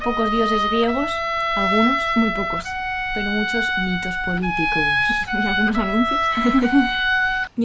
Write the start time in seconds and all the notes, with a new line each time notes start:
0.00 D#5
0.87 E5
2.64 F#5
4.42 G#5
5.27 F#5
5.73 E5
6.63 F#5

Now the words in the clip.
pocos dioses griegos, algunos, Muy pocos. Pero muchos mitos políticos. y algunos anuncios. y